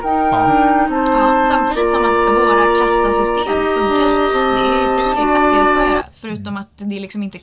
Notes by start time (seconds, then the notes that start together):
0.00 D#4 A#4 G5
0.06 D#4
0.46 D4
0.88 C4 C5 A5
1.74 A#3 F4 D5 A#5
3.45 D#4 G4 D#5
3.87 D4
4.32 C4 A5
5.15 D4 F#4 D5